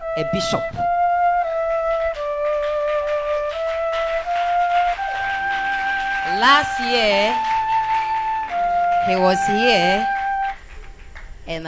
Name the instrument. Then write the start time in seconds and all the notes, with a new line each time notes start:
flute
0.00 E5
0.75 F5
1.43 E5
2.15 D5
3.52 E5
4.24 F5
4.96 G5
7.09 A5
8.48 F5
9.16 G5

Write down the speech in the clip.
a bishop. Last year, he was here, and